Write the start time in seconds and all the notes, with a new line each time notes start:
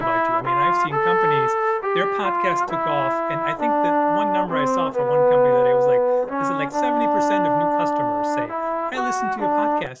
0.00 E4
0.45 F4
0.91 A4
1.82 G4
2.23 F4
2.69 E4
3.58 D4
4.49 C4
4.93 B3
6.28 C#4
6.72 D4
8.48 E4
8.96 F#4
9.39 D4